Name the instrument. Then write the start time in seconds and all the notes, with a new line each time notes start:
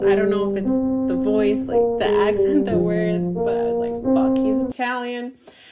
tuba
0.00 G3
0.64 C4
1.71 A#3
2.02 G#3
2.35 G3
2.70 F3
3.35 A#3
4.04 C4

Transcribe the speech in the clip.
I don't know if it's the voice, like the accent, the words, but I was like, fuck, he's Italian.